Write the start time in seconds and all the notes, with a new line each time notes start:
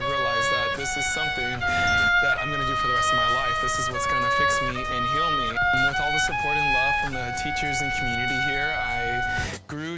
0.00 C#5
0.78 F#5
1.60 F5
2.36 D#5
3.93 C#5
4.74 D#5
5.54 F5
5.92 F#5
6.31 G#5
7.12 F#5